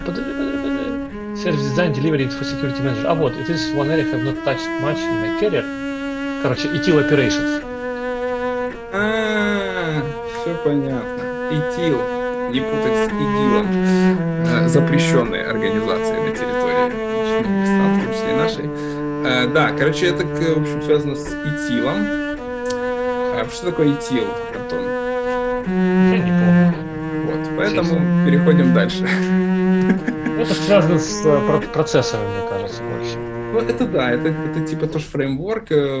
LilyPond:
\new Staff \with { instrumentName = "cello" } { \time 4/4 \tempo 4 = 55 cis'4 gis4 cis'4 dis'4 | e'4 cis'4 d'4 b4 | ais2 b4. a8 | gis8 fis8 e4 a4 b8 a8 |
g8 a8 d2~ d8 d'8~ | d'8 b4 ais4 b4 fis8 | f8 dis4 f4 fis4 dis8~ | dis8 gis8 ais4 ais,4 dis4 | }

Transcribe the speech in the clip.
подожди, подожди, подожди. Service Design Delivery for Security Manager. А вот, this is one area I have not touched much in my career. Короче, ETL Operations. А, все понятно. ИТИЛ, не путать с ИГИЛом, э, запрещенной организацией на территории значит, многих стран, в том числе и нашей. Э, да, короче, это, в общем, связано с ИТИЛом. А что такое ИТИЛ, Антон? Я не помню. Вот, поэтому Честно. переходим дальше. Это связано с э, процессами, мне кажется, больше. Ну, это да, это, это типа тоже фреймворк э,